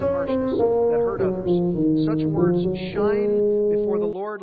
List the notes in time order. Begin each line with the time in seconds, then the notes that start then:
0.00 C#4
0.27 C4
0.59 A#3
1.18 F#3
1.45 F3
1.74 D#3
2.35 F3
2.63 F#3
2.95 G#3